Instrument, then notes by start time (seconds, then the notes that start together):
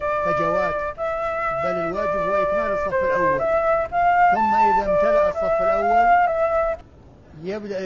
flute
0.00 D5
0.97 E5
1.93 D5
2.90 C5
3.38 E5
3.91 F5
4.35 A5
4.84 D5
5.34 E5
5.82 F5
6.26 E5